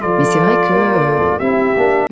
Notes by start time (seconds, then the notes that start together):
0.00 F3 F4 A4 D5
0.70 A#3 A#4
1.04 A4
1.37 C4 E4 G4 E5
1.76 A#3 D4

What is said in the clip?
Mais c'est vrai que